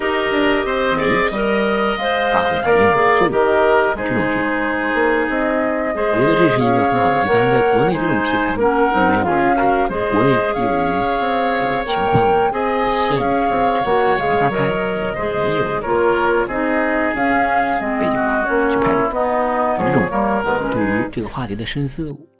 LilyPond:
<<
  \new Staff \with { instrumentName = "flute" } { \time 4/4 \tempo 4 = 91 dis''2. f''4~ | f''4 dis''4 c''2 | dis''2 f''4 fis''4 | gis''4 fis''4 f''4 dis''4 |
f''2 g''4 gis''4 | f''4 fis''8 f''8 dis''2 | cis''4 dis''4 f''4 dis''4 | cis''4 dis''4 cis''4 b'4 | }
  \new Staff \with { instrumentName = "oboe" } { \time 4/4 ais'4 c''8 d''8 dis''2 | d''4 ais'4 gis'2~ | gis'4 c''4 cis''2 | c''4 ais'4 gis'8 ais'8 c''4 |
cis''2. dis''4 | cis''2. c''4 | ais'4 gis'2~ gis'8 fis'8~ | fis'8 e'8 dis'4 gis'8 ais'4 gis'8 | }
  \new Staff \with { instrumentName = "clarinet" } { \time 4/4 g'4. gis'8 ais'4 c''4 | ais'8 gis'8 g'4 dis'2~ | dis'4 gis'2 ais'4 | dis'4 cis'8 dis'8 f'8 fis'8 gis'4~ |
gis'2 ais'4 gis'4~ | gis'4 fis'8 gis'8 ais'4 gis'4 | f'4 dis'4 cis'4 c'4 | cis'4 b4. ais8 b16 cis'16 dis'8 | }
  \new Staff \with { instrumentName = "bassoon" } { \time 4/4 dis'8 d'8 c'4 g4 gis4 | ais4 dis4 gis4. ais8 | c'4 gis4 cis'8 c'8 ais4 | gis4 ais8 c'8 cis'4 gis4 |
cis'4 c'4 ais4 c'4 | cis'8 c'8 ais8 gis8 fis4 gis4 | ais4 c'4 cis'4 gis4 | ais4 b4 f8 g8 gis4 | }
>>